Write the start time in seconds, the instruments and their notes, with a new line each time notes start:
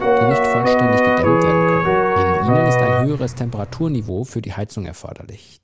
0.00 tuba A#3, trombone F#4, horn C#5, trumpet F#5
0.30 trumpet E5
0.62 tuba B3, horn B4, trumpet D#5
1.22 tuba E3, trombone G#4, trumpet C#5
1.84 tuba F#3, trombone F#4, horn A#4
2.45 tuba B2, horn B4, trumpet D#5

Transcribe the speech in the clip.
die nicht vollständig gedämmt werden können. In ihnen ist ein höheres Temperaturniveau für die Heizung erforderlich.